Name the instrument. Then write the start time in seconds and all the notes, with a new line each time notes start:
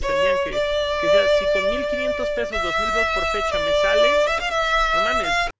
violin
0.02 C#5
0.52 D5
2.51 E5
3.51 D5
4.26 E5
4.39 F5
4.50 E5
5.23 F5